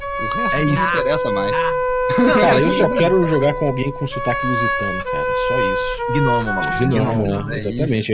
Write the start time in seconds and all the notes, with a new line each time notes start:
0.00 C#5
0.91 B4
4.10 C#5
5.05 B4
5.97 A#4
6.45 F#4